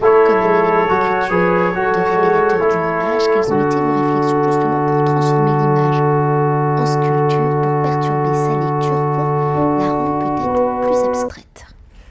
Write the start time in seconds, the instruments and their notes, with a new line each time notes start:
0.00 tuba A3, trombone E4, horn A4, trumpet C#5
0.42 tuba G#3
0.88 tuba F#3, trombone F#4
1.30 tuba F3, trombone G#4, horn B4
1.74 tuba F#3, trombone F#4, horn A4
2.15 tuba G#3
2.59 tuba A3, trombone E4
3.47 tuba D3, trombone F#4, trumpet D5
9.54 tuba D4
10.42 tuba B3, horn B4